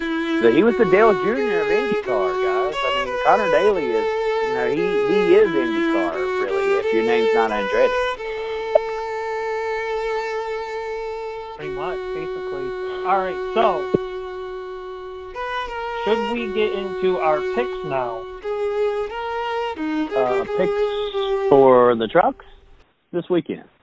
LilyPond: \new Staff \with { instrumentName = "violin" } { \time 4/4 \tempo 4 = 88 e'4 fis'4 gis'4 fis'4 | cis''8 b'4 a'4. gis'4 | e'4 fis'8 g'8 a'4 b'4 | a'1~ |
a'4 fis'2.~ | fis'2~ fis'8 b'8 ais'4 | fis'2. gis'4 | ais'4 dis'8 gis'16 g'16 gis'4 g'4 | }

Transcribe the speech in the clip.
So he was the Dale Jr. of IndyCar, guys. I mean, Conor Daly is, you know, he he is IndyCar really. If your name's not Andretti, Pretty much, basically. All right, so should we get into our picks now? uh, picks for the trucks this weekend.